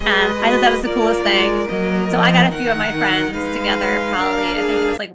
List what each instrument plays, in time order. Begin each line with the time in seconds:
0.00 cello G#3, viola G#4, violin B4 D#5
0.40 viola F#4
0.82 cello A#3, viola F4, violin A#4 D5
1.24 cello G#3
1.67 cello F#3, viola A#3, violin D#5
2.10 cello F3
2.50 cello D#3, viola D#4, violin F#5
3.33 cello G#3, violin B4 F5
4.15 cello A#3, viola D4, violin A#4
4.56 violin G#4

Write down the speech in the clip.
and I thought that was the coolest thing. So I got a few of my friends together, probably, I think it was like